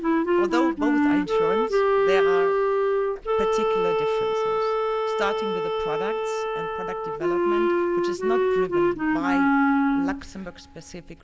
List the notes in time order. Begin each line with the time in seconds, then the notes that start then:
0.00 E4
0.24 F4
0.48 E4
0.77 D4
1.26 A4
1.69 G4
3.25 A4
7.20 F4
8.17 F#4
8.69 F4
8.95 D#4
9.18 C#4